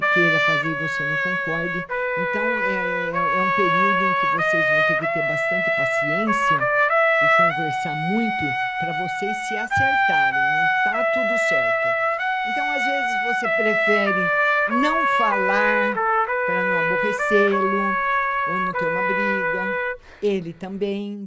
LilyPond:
\new Staff \with { instrumentName = "trumpet" } { \time 4/4 \tempo 4 = 96 d''4 cis''2 b'4~ | b'4 cis''2 dis''4 | e''2 cis''8 d''8 e''4 | fis''2.~ fis''8 g''8~ |
g''8 fis''4 e''2 fis''8~ | fis''4. e''4 d''4 cis''8~ | cis''8 b'4 a'8 b'4. d''8 | cis''2 b'2 | }